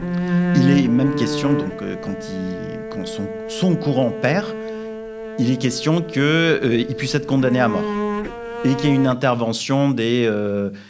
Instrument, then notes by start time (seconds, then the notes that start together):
cello
0.00 F3
0.85 D3
1.69 A3
7.40 G#3
8.26 A#3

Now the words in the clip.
il est même question, donc, euh, quand, son, courant perd, il est question qu'il euh, puisse être condamné à mort. Et qu'il y ait une intervention des, euh,